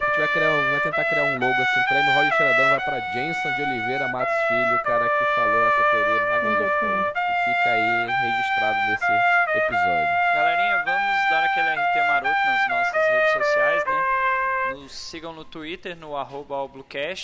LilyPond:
\new Staff \with { instrumentName = "trumpet" } { \time 4/4 \tempo 4 = 130 d''2 e''4 fis''4 | g''4 e''4 fis''2~ | fis''4 e''4. d''4.~ | d''2.~ d''8 f''8~ |
f''4. g''2 f''8~ | f''8 dis''8 f''2~ f''8 g''8~ | g''4. f''4 g''4 f''8 | dis''4 d''4 c''2 | }